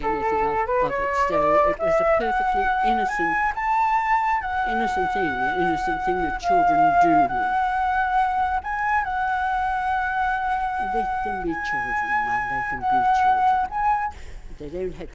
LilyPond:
\new Staff \with { instrumentName = "flute" } { \time 4/4 \tempo 4 = 136 a'4. b'8 cis''4 d''4 | e''4 fis''2 gis''4 | a''2 fis''2~ | fis''2~ fis''8 f''4.~ |
f''8 fis''2. gis''8~ | gis''8 fis''2.~ fis''8~ | fis''2 gis''2~ | gis''4 fis''2 gis''4 | }